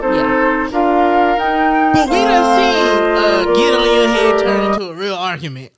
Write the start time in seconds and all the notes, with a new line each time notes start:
0.00 C4 D#4 A4 C5
0.70 D4 F4 A#4 F5
1.37 D#4 G5
2.06 A3 C4 C5 F5
2.73 F4 D#5
3.39 A#4 D5
3.46 A#3
4.11 A3 G4
4.44 G3 D#5